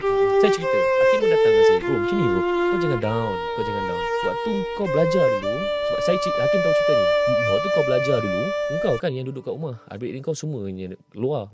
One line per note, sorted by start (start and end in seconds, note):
0.00 0.60 G4
0.61 1.20 C5
1.20 1.80 A4
1.81 3.01 F4
3.02 4.82 A#4
4.84 5.42 C5
5.42 9.00 D5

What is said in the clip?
Ha-ha. Saya cerita Hakim pun datang dengan saya Bro macam ni bro Kau jangan down Kau jangan down Waktu kau belajar dulu Sebab saya cerita, Hakim tahu cerita ni Mm-mm. Waktu kau belajar dulu Engkau kan yang duduk kat rumah Adik-adik kau semua yang Luar